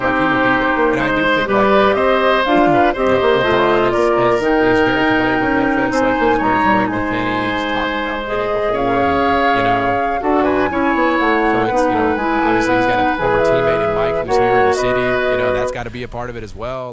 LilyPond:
<<
  \new Staff \with { instrumentName = "flute" } { \time 4/4 \tempo 4 = 122 c''2. d''4 | dis''4 f''4 dis''2 | d''4 g''2. | gis''4 ais''4 gis''2~ |
gis''8. dis''4 f''2~ f''16~ | f''8. fis''8 gis''4. fis''4~ fis''16~ | fis''8. gis''4 fis''4 gis''8 e''8.~ | e''4 fis''4 dis''2 | }
  \new Staff \with { instrumentName = "oboe" } { \time 4/4 g'2 c''4 b'4 | c''4. b'8 c''2 | ais'1 | c''4 cis''4 c''2~ |
c''4.~ c''16 cis''2~ cis''16~ | cis''8. a'8 b'8 cis''2 b'16~ | b'1~ | b'4 cis''4 b'2 | }
  \new Staff \with { instrumentName = "clarinet" } { \time 4/4 dis'2. g'4~ | g'4 f'4 g'4 f'4~ | f'4 dis'2.~ | dis'1~ |
dis'8. gis'2.~ gis'16~ | gis'8. fis'4 e'2 dis'16~ | dis'8. e'4. dis'8 gis'4~ gis'16~ | gis'4 fis'2. | }
  \new Staff \with { instrumentName = "bassoon" } { \time 4/4 c'4. ais8 gis4 g4 | c'4 d'4 c'8 ais8 a4 | ais4 dis4 dis'4 cis'4 | c'8 ais8 gis8 g8 gis2~ |
gis4.~ gis16 cis'2~ cis'16~ | cis'8. d'4 cis'8 b8 a4 b16~ | b16 a8 gis8 a8 b4 e4~ e16~ | e4 ais4 b2 | }
>>